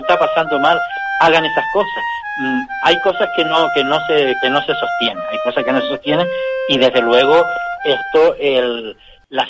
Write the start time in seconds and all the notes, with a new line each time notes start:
0.00 D#5
0.44 F5
0.88 G5
1.33 A5
1.77 A#5
2.21 G#5
2.67 G5
3.12 F5
4.21 G5
4.66 F5
5.12 D#5
5.54 D5
6.04 C5
6.92 F5
7.77 G5